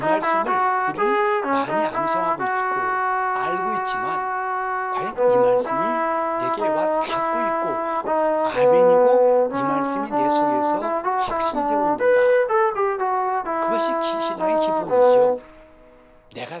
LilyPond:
\new Staff \with { instrumentName = "trombone" } { \time 4/4 \tempo 4 = 125 dis'8 e'8 fis'4 gis'4 cis'8 dis'8 | e'4 fis'2.~ | fis'2~ fis'8. b4 e'16~ | e'4.~ e'16 dis'4 e'4~ e'16~ |
e'8. dis'4 b2 cis'16~ | cis'4 d'4. e'8 fis'8 e'8 | d'4 b'4 a'8 g'8 fis'4 | e'2 dis'4 b4 | }